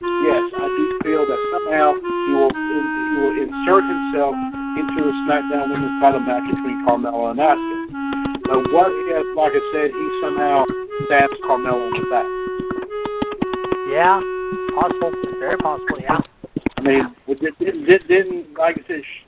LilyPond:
\new Staff \with { instrumentName = "clarinet" } { \time 4/4 \tempo 4 = 120 f'4 fis'4 gis'4. fis'8 | f'4 dis'2 cis'4~ | cis'8 c'8 cis'2.~ | cis'2~ cis'8. e'4 cis'16~ |
cis'8. fis'2 gis'4 fis'16~ | fis'4.~ fis'16 gis'4 fis'4~ fis'16~ | fis'4.~ fis'16 gis'4 fis'4~ fis'16~ | fis'1 | }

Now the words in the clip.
yes, I do feel that somehow he will, in, he will insert himself into the SmackDown Women's Title match between Carmella and Asuka. But what if, like I said, he somehow stabs Carmella in the back? Yeah, it's possible. It's very possible. Yeah. I mean, did, did, did, didn't like I said,